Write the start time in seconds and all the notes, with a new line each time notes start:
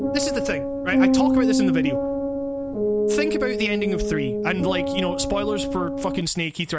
0.00 C#4
0.90 C4
1.83 C#4
2.73 G#3
4.59 C#4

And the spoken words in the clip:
This is the thing, right? I talk about this in the video. Think about the ending of three, and like you know, spoilers for fucking Snake Eater.